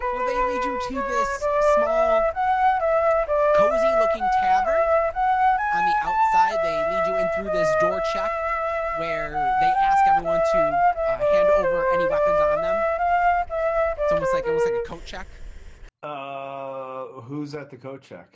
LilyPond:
\new Staff \with { instrumentName = "flute" } { \time 4/4 \tempo 4 = 129 b'2 cis''4 d''4 | e''4 fis''4 e''4 d''4 | e''4 fis''4 e''4 fis''4 | gis''4 a''4 e''2 |
dis''4 e''2. | fis''4 g''4 e''4 f''8 e''8 | d''4 c''4 d''4 e''4 | f''4 e''4 d''8 c''8 ais'4 | }